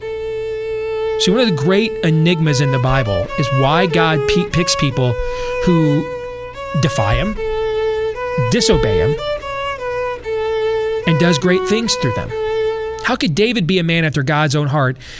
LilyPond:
\new Staff \with { instrumentName = "violin" } { \time 4/4 \tempo 4 = 147 a'1~ | a'2 b'4 cis''8 d''8 | cis''4 b'8 a'8 gis'4 cis''4 | b'1 |
cis''2 a'2 | b'4 a'4. d''8 cis''4 | b'4 a'2 b'4 | fis'4 b'4 a'2 | }